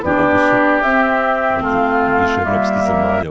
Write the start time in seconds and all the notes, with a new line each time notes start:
0.00 B3 D4 G4 D5
0.82 C4 E5
1.60 A3 F4
1.67 F5
2.42 G3 A#3 E5
2.85 A#4